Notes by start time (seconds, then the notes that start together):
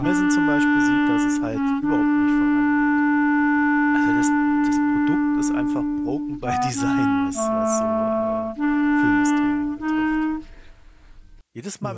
0.00 D4
1.51 C#4
1.80 D4
6.40 B3
6.73 C#4
7.32 A3
8.56 D4
9.77 D#4